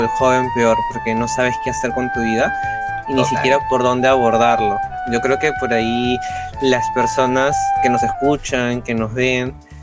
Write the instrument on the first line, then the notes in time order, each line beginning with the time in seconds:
flute
0.00 A5
0.45 A#5
0.93 A5
1.87 G5
3.03 A5
3.97 G5
4.88 F#5
6.55 A5
7.46 G5
8.14 F5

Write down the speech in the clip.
el joven peor, porque no sabes qué hacer con tu vida y ni siquiera por dónde abordarlo. Yo creo que por ahí las personas que nos escuchan, que nos ven,